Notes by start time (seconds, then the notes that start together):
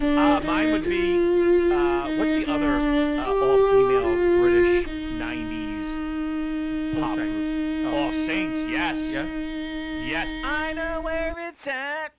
0.00 D4
0.42 D#4
0.83 F4
2.04 D#4
2.45 D4
3.25 G4
4.03 F4
4.85 D#4